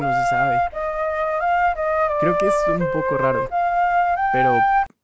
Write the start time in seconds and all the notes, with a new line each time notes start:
0.00 F5
0.72 D#5
1.40 F5
1.75 D#5
2.08 D5
2.79 C5
3.50 F5
4.15 G5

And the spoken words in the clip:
no se sabe. Creo que es un poco raro, pero